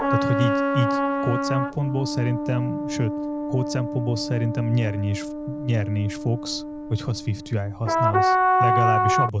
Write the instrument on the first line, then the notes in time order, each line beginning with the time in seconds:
trombone
0.00 C#4
1.72 D4
7.86 E4
8.13 F#4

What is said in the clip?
Tehát, hogy így, így kód szempontból szerintem, sőt, kód szempontból szerintem nyerni is, nyerni is fogsz, hogyha SwiftUI használsz. Legalábbis abból